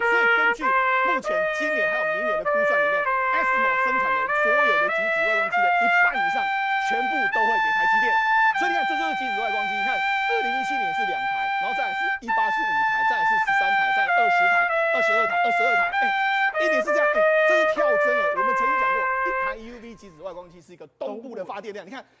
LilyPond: \new Staff \with { instrumentName = "trumpet" } { \time 4/4 \tempo 4 = 98 ais'4 c''4 dis''2 | d''4 c''2 d''4 | e''4 f''4 g''2 | a''2 g''2~ |
g''1 | a''2 g''4 f''4 | e''4 f''4 g''4 dis''8 d''8 | dis''4 d''4 c''2 | }